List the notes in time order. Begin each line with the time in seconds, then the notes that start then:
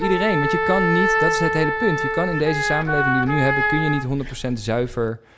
0.00 A4
2.44 G#4
2.86 F#4
3.27 G#4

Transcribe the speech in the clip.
Iedereen. Want je kan niet, dat is het hele punt. Je kan in deze samenleving die we nu hebben, kun je niet 100% zuiver